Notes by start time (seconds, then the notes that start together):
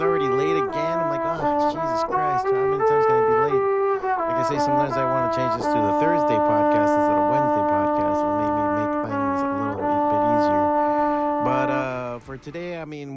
0.00 G4
0.68 E4
1.40 D4
1.73 E4
2.11 F#4
2.44 G4
2.79 A4
3.48 G4
4.01 F#4
4.17 E4
4.53 D4
4.90 E4
5.61 D4
9.08 C#4
9.78 D4